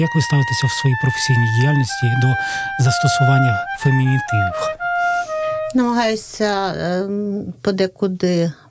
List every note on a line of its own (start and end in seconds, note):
0.00 0.90 A#5
0.90 1.86 A5
1.88 2.84 G5
2.84 3.65 F5
3.65 3.77 G5
3.79 4.03 A5
4.04 4.27 G#5
4.27 4.50 F5
4.50 4.74 D#5
4.78 5.25 F5
5.25 5.73 D#5